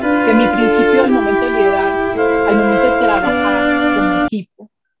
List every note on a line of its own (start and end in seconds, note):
0.00 1.08 D4
0.00 1.07 F4
0.00 0.55 B4
0.00 1.08 F5
0.58 1.07 A4
1.07 2.13 E4
1.07 3.21 E4
1.07 2.15 G4
1.07 2.16 G5
2.13 3.20 A3
2.13 3.22 C5
2.13 4.28 F5
3.21 4.28 B3
3.21 4.28 D4
3.21 4.28 D5